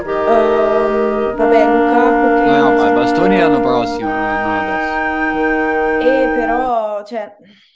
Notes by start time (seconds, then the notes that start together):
0.00 D#3 G4 A#4 D#5
1.34 A#3 D4 F5
4.00 D#4 G5
5.33 D#3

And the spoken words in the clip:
ehm, vabbè, Lukaku che No, no, non so. Bastoni l'anno prossimo, no, non adesso. E però, cioè,